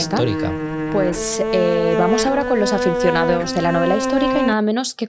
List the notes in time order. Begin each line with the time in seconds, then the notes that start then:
0.00 D#3
1.14 A3
2.27 B3
3.42 C4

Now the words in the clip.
histórica. Pues eh, vamos ahora con los aficionados de la novela histórica y nada menos que